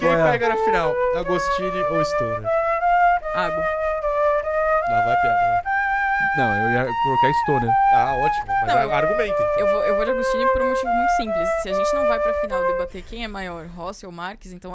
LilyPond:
\new Staff \with { instrumentName = "flute" } { \time 4/4 \tempo 4 = 149 cis''8 b'8 a'4 b'4 cis''4 | d''2 e''4 f''4 | dis''2 d''4 dis''4 | f''2 g''2~ |
g''4 ais''4. gis''8 g''4 | gis''4 g''8 f''8 dis''4 d''4~ | d''4 c''2 f''4 | e''4 d''2 c''4 | }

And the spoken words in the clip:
Quem Qual é pega na final? Agostini ou Stoner? Água. Lá vai a piada, vai. Não, eu ia colocar Stoner. Ah, ótimo. Mas Não, a- eu- argumenta, então. Eu vou, eu vou de Agostini por um motivo muito simples. Se a gente não vai pra final debater quem é maior, Rossi ou Marques, então